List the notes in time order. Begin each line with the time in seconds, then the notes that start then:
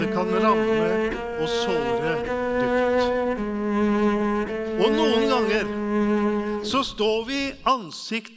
0.00 A3
1.14 A#3
2.26 B3
3.36 G#3
4.47 A3
5.59 G#3